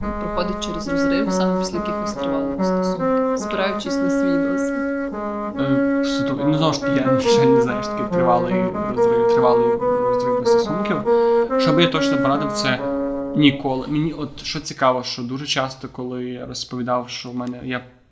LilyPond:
\new Staff \with { instrumentName = "bassoon" } { \time 4/4 \tempo 4 = 141 gis2 cis'4 fis4 | gis4 cis4 fis4 c'4 | gis4 cis'2. | gis4 cis'2 cis4 |
cis'8 c'8 ais4 gis4 f4 | fis8 gis8 ais2 b4~ | b8 ais8 gis4 ais4 c'4 | cis'4 gis4 cis2 | }